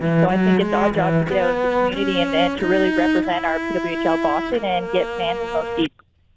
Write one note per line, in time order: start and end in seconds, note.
0.00 0.28 E3
0.28 0.61 F#3
0.61 0.93 G#3
0.94 1.27 E3
1.29 1.92 B3
1.92 2.58 C#4
2.61 3.23 D#4
3.23 4.54 E4
4.55 5.85 A#3